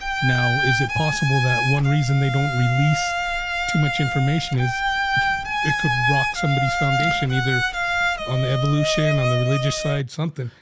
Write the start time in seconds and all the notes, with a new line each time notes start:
0.00 G5
0.88 G#5
1.84 F5
4.57 G5
5.44 G#5
6.34 F5
7.29 F#5
7.73 F5
8.17 D#5